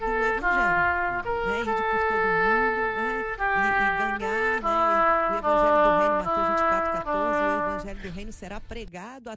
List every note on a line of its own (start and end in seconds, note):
0.00 0.41 A4
0.41 1.23 F4
1.24 1.65 A#4
1.65 3.38 A4
3.38 4.19 G4
4.20 4.60 A4
4.62 5.42 E4
5.42 6.23 D4
6.23 7.04 E4
7.04 7.86 D4